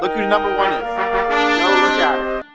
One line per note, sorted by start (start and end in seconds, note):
0.00 0.82 D#4
0.00 1.20 A#4
0.00 0.83 D#5
0.00 0.80 G5
0.80 1.62 A#3
0.80 1.63 D5
0.80 1.60 F5
1.23 1.62 G#4
1.62 2.42 C4
1.62 2.42 G4
1.62 2.42 C5
1.62 2.42 D#5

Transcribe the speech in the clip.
Look who number one is. Go look at it.